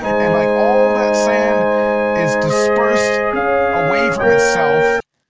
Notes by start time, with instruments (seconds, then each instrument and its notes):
0.00 tuba G#3, trombone D#4, horn C5, trumpet G#5
2.49 trombone G#4, trumpet D#5
3.32 tuba C#4, horn C#5, trumpet F5
4.18 tuba A#3, trombone A#4, trumpet G5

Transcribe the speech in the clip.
And like all that sand is dispersed away from itself.